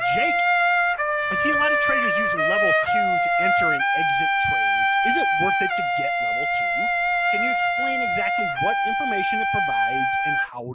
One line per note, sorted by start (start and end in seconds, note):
0.00 0.95 F5
0.97 2.37 D5
2.37 2.84 D#5
2.85 3.79 F5
3.79 5.69 G5
5.69 8.55 F5
8.55 10.46 G5